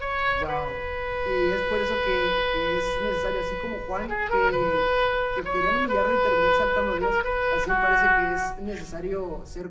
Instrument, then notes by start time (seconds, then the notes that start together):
oboe
0.00 C#5
0.47 B4
4.08 G#4
4.30 A#4
4.51 B4
5.44 C#5
5.88 B4
7.01 A#4
7.23 B4
7.67 F#4